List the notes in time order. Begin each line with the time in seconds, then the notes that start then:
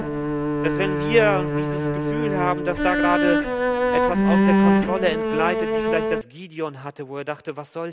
0.00 D3
2.76 D4
3.43 B3
4.13 G3
4.85 A3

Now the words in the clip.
dass wenn wir dieses Gefühl haben, dass da gerade etwas aus der Kontrolle entgleitet, wie vielleicht das Gideon hatte, wo er dachte, was soll